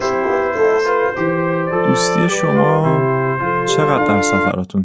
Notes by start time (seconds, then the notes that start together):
0.00 C4 E4 G4 C5
0.28 B3
0.56 A3 A4
0.84 F4 B4
1.11 E3 G4 C5
1.66 F3 A4 D5
2.27 G3 G4 B4
2.55 F4
2.82 C3 E4 G4 C5
3.39 F3 F4 A4
3.66 G3
3.96 D4 F5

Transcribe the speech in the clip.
شما از دست بدین. دوستی شما چقدر در سفراتون